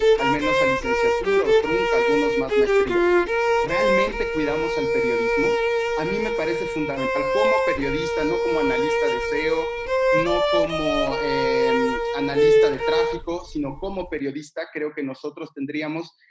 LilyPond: \new Staff \with { instrumentName = "violin" } { \time 4/4 \tempo 4 = 146 a'8 ais'8 c''4 ais'4 g'8 a'8 | ais'2 gis'8 g'8 f'4 | ais'4 c''4 ais'2~ | ais'1~ |
ais'4 c''2 ais'4~ | ais'1 | c''4 d''4 dis''4 ais'4~ | ais'2 a'4 ais'4 | }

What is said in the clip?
al menos a licenciatura o trunca, algunos más maestría. ¿Realmente cuidamos al periodismo? A mí me parece fundamental como periodista, no como analista de SEO, no como em, analista de tráfico, sino como periodista, creo que nosotros tendríamos